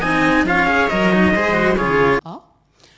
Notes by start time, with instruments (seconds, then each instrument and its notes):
0.00 cello C4 D#4, viola D#5, trumpet G#5
0.46 cello C#4 F4, viola C#5, trumpet F5
0.66 cello G#4
0.88 cello F#3 A#4, trumpet D#5
1.12 cello D#4
1.34 cello G#3 G#4, viola C5
1.53 cello F#4
1.75 cello C#3 F4, viola G#4, trumpet C#5